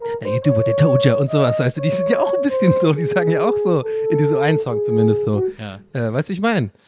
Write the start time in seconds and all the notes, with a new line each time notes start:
0.00 A#4
0.23 C5
0.42 C#5
1.27 D#5
1.75 C#5
2.48 C5
2.92 G#4
3.81 A4
4.67 G#4
5.33 F#4